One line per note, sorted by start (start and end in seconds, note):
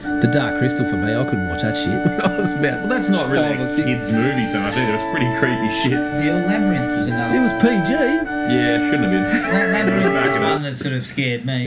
0.00 4.71 D4
0.00 4.72 D4
0.00 10.00 A4
0.00 4.12 F#5
4.12 4.71 G5
4.71 5.87 C#4
4.71 5.90 E4
4.71 5.88 A5
5.87 7.05 D4
5.87 7.08 D4
5.87 7.07 F#5
7.08 8.25 C#4
7.08 8.25 E4
7.08 8.25 G5
8.25 9.42 D4
8.25 9.43 D4
8.25 9.42 F#5
9.42 10.58 A3
9.42 10.58 C#4
9.42 10.58 E5
10.00 10.58 G4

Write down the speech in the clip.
the Dark Crystal for me, I couldn't watch that shit when I was about. Well, that's not really a or six. kids' movie so much either. It's pretty creepy shit. The Labyrinth was another It was. PG. Yeah, shouldn't have been. La- Labyrinth was at one that sort of scared me.